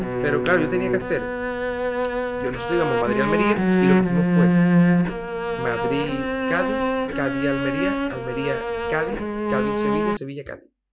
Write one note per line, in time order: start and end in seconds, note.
0.00 1.00 B2
1.00 2.53 B3
2.54 3.05 A#3
3.05 3.56 G#3
3.57 4.03 F#3
4.03 5.05 F3
5.08 6.07 A#3
6.07 7.09 C4
7.11 8.11 C#4
8.11 9.12 A#3
9.18 10.17 G#3